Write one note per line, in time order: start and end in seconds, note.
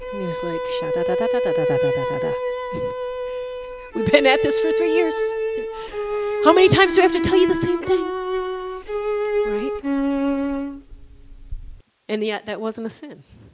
0.00 3.91 B4
3.91 5.88 A4
5.91 6.84 G#4
6.84 7.82 E4
7.83 8.82 F#4
8.87 9.81 G#4
9.81 10.80 C#4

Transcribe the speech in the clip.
And he was like, sha da da da da da da da da da da. We've been at this for three years. How many times do I have to tell you the same thing? Right? And yet that wasn't a sin.